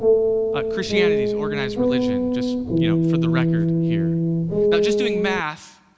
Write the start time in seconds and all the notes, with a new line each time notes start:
0.00 A3
0.89 G#3
1.76 B3
2.70 E3
4.50 G#3